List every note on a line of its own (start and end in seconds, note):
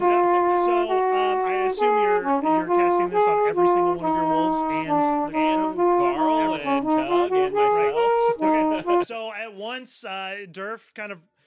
0.00 0.86 F4
0.86 1.74 F#4
1.76 2.20 G#4
2.20 2.41 C#4
2.41 2.64 D#4
2.64 3.08 F4
3.11 3.52 G#4
3.52 3.96 F4
3.99 4.85 D#4
4.85 5.29 D4
5.30 5.74 D#4
5.74 6.14 F4
6.14 6.58 D#4
6.62 6.83 C#4
6.83 7.05 D#4
7.05 7.27 F4
7.27 7.49 F#4
7.51 7.92 G#4
7.92 8.36 A#4
8.36 8.81 D#4
8.82 9.04 F4